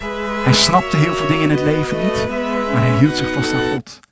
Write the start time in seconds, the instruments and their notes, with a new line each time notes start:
0.00 cello G#3, viola G#4, violin B4 E5
0.77 cello A#3, viola F#4, violin C#5
1.50 cello B3, violin B4 D#5
1.91 cello A3
2.27 cello G#3, viola B3, violin E5
2.67 viola C#4
3.01 cello B2, viola D#4, violin F#5
3.40 violin A4